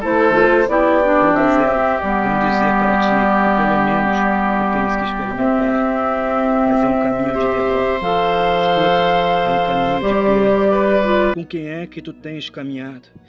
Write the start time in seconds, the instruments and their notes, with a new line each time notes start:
0.00 bassoon A3, clarinet E4, oboe A4, flute C5
0.31 clarinet F4
0.67 bassoon B3, clarinet E4, oboe G4, flute D5
1.04 clarinet D4
1.33 bassoon C4, flute E5
1.66 clarinet C4
2.00 bassoon G3, clarinet B3, flute D5
5.34 clarinet C4, bassoon C4, flute E5
7.32 clarinet G4, oboe C5
8.01 bassoon F3, clarinet A4, flute F5
10.01 bassoon G3, clarinet G4, flute D5
10.71 oboe B4
11.03 clarinet F4